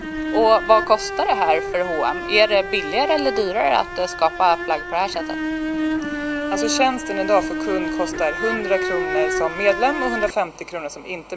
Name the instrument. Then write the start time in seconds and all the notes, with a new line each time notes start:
cello
0.00 D#4
0.44 F4
0.86 G4
1.72 F4
2.57 G4
3.42 F4
5.17 D#4
5.99 D4
6.84 D#4
8.16 F4
8.59 F#4
9.43 F4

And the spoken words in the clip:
Och vad kostar det här för H&M? Är det billigare eller dyrare att skapa plagg på det här sättet? Alltså tjänsten idag för kund kostar 100 kronor som medlem och 150 kronor som inte